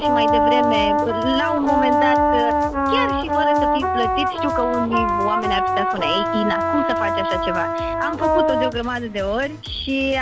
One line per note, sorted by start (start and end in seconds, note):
0.00 1.07 D4
1.07 1.62 E4
1.64 2.71 D4
2.71 3.26 C#4
3.26 3.81 D4
3.81 4.34 F#4
4.34 4.88 E4
4.92 5.42 F4
5.42 5.97 F#4
5.99 8.17 E4
8.19 8.73 D#4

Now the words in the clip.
și mai devreme, la un moment dat uh, chiar și fără să fii plătit, știu că unii oameni ar putea spune, ei, Ina, cum să faci așa ceva? Am făcut-o de o grămadă de ori și